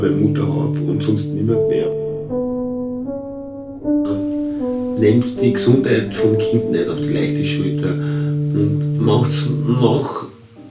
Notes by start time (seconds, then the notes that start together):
0.00 D3
1.51 A3
2.29 B3
3.04 C#4
3.84 D4
4.59 B3
5.36 G3
6.16 A3
6.92 D3